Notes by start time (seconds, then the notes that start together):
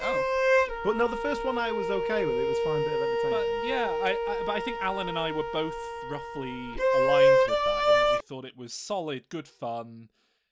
0.00 C5
0.68 A#4
6.78 C5
7.48 D5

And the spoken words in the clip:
Oh. But no, the first one I was okay with. It was fine, bit of entertainment. But yeah, I, I but I think Alan and I were both roughly aligned with that in that we thought it was solid, good fun,